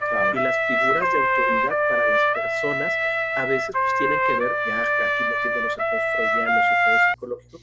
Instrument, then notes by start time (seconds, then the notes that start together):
trumpet
0.00 D5
0.35 E5
1.00 C5
1.69 D5
2.34 E5
3.73 C5
4.39 D5
5.78 E5
6.46 F5